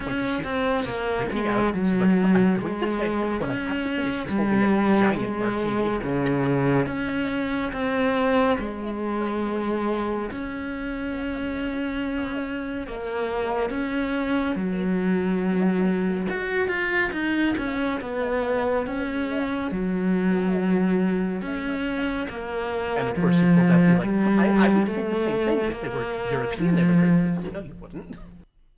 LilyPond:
\new Staff \with { instrumentName = "cello" } { \time 4/4 \tempo 4 = 70 cis'8 c'8 ais8 gis8 fis4 gis4 | cis'4 g4 gis4 cis4 | cis'4 c'4 gis2 | cis'2. ais4 |
cis'4 fis2 fis'8 f'8 | dis'8 cis'8 b4 cis'4 fis4~ | fis4 cis'4 ais4 f4 | g4 a4 ais4 f4 | }